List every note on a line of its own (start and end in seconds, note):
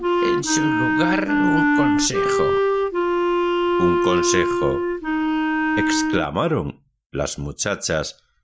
0.00 0.42 F4
0.42 1.24 D#4
1.24 2.08 D4
2.11 2.91 G4
2.91 4.99 F4
5.01 6.24 D#4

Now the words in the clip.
en su lugar un consejo. ¿Un consejo? exclamaron las muchachas